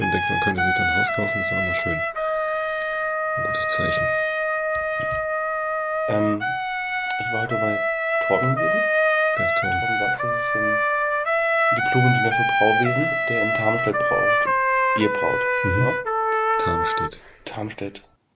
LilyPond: \new Staff \with { instrumentName = "trumpet" } { \time 4/4 \tempo 4 = 112 gis''4 fis''4 e''2 | dis''1~ | dis''1 | fis''2 e''2 |
dis''4. e''8 fis''4 d''4~ | d''4 e''4 fis''4 g''4 | e''2 d''4 c''4 | b'2 a'2 | }